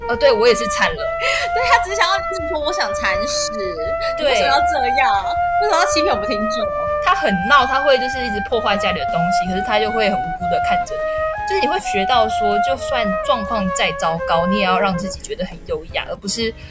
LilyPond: \new Staff \with { instrumentName = "flute" } { \time 4/4 \tempo 4 = 127 ais'4 d''4 e''4 f''4 | e''4. d''2~ d''8 | e''4 f''4 g''4 f''4 | d''4 dis''4 d''4 g''4~ |
g''2 dis''4 f''4 | fis''2 f''4 dis''4 | gis''4 fis''4 f''4 dis''4 | cis''2 c''4 ais'8 c''16 cis''16 | }